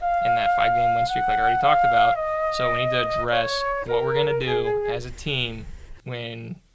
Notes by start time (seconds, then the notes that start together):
0.00 F5
1.07 F#5
1.62 F5
2.15 D#5
3.30 C#5
3.87 A#4
4.44 G#4